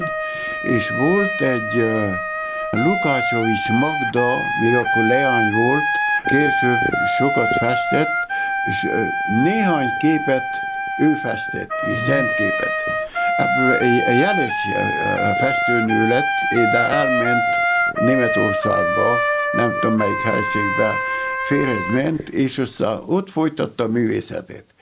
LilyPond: \new Staff \with { instrumentName = "trumpet" } { \time 4/4 \tempo 4 = 87 dis''1 | f''4 g''4 gis''4 g''4 | gis''4 g''4 f''2 | g''1~ |
g''4 dis''2 f''4 | g''4 gis''4 f''4 g''4 | f''8 dis''8 f''4 dis''4 d''4~ | d''4 c''2. | }